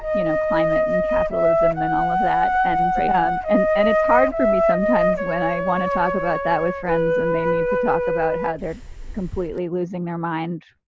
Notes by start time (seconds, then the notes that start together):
0.00 D#5
1.30 E5
1.74 F#5
3.44 D#5
4.31 E5
4.73 D#5
5.16 C#5
6.86 B4